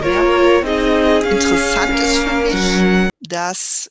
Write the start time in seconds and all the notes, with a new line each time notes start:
0.00 A#3 F4 A#4 C#5
0.61 C4 D#4 G#4 D#5
1.23 C#4 F5
1.90 A#3 A#4
2.50 F#3 F#5